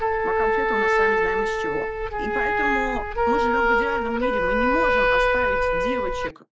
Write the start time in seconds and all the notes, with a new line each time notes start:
0.00 A4
2.11 G#4
3.15 A#4
4.20 B4